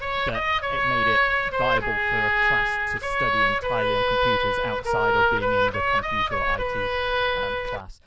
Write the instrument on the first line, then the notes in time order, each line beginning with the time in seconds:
oboe
0.00 C#5
0.33 D#5
0.61 C#5
1.51 C5
1.80 G#4
3.01 C#5
3.62 B4
4.84 A#4
5.41 B4
5.73 C#5
6.02 D#5
6.30 C#5
6.58 B4